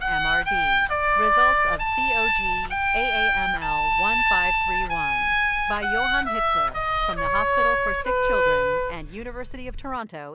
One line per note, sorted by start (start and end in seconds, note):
0.00 0.45 F#5
0.45 0.89 G5
0.89 1.78 D5
1.78 2.68 A5
2.69 3.59 G5
3.61 4.89 A5
4.89 5.79 G#5
5.81 6.25 F#5
6.25 6.70 E5
6.73 7.16 D#5
7.16 8.04 C#5
8.04 8.94 B4